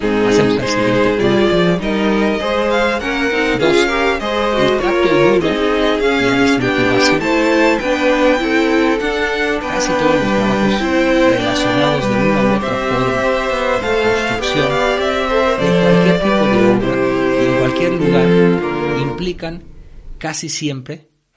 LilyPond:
<<
  \new Staff \with { instrumentName = "violin" } { \time 4/4 \tempo 4 = 100 gis'4 c''4 d''4 dis''4~ | dis''8 f''8 fis''4 f''4 dis''4 | cis''4 dis''4 f''4 g''4 | a''4 g''2 fis''4 |
g''1~ | g''4 e''2 f''4 | g''8 f''8 e''4 d''2 | c''2 a'4 ais'4 | }
  \new Staff \with { instrumentName = "violin" } { \time 4/4 dis'4 gis'2 ais'4 | c''4 ais'4 gis'8 ais'8 c''4 | ais'4 gis'2 g'4 | c''4 b'4 a'2 |
b'2 c''4 d''4 | b'4 c''2. | d''4. c''4. b'4 | g'2 f'2 | }
  \new Staff \with { instrumentName = "viola" } { \time 4/4 c'4 dis'4 f'4 dis'4 | gis'4 cis'8 dis'8 f'8 g'8 gis'8 fis'8 | f'4 dis'4 cis'4 d'4 | e'4 d'4 e'4 d'4~ |
d'2 e'4 d'4 | g'2. a'4 | g'4. a'16 ais'16 a'4 g'8 f'8 | e'2 c'4 ais4 | }
  \new Staff \with { instrumentName = "cello" } { \time 4/4 gis,4 gis4 g8 f8 g4 | gis4 ais8 c'8 cis'4 gis4 | ais4 c'4 cis'4 b4 | a4 b4 c'4 d'4 |
b4 g4 c'4 b4 | g4 c'4. b8 a4 | b4 c'4 f4 g4 | c2 f4 d4 | }
>>